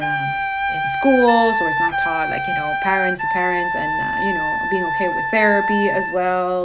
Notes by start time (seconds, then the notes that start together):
0.00 G5
1.27 A5
1.91 G5
3.18 A5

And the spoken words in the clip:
um, in schools or it's not taught like you know parents to parents and uh, you know being okay with therapy as well